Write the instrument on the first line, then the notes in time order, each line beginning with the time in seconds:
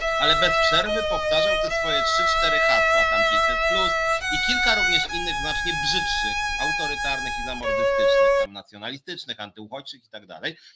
violin
0.00 E5
0.86 D#5
1.69 E5
4.20 F#5
5.09 G#5
7.62 C#5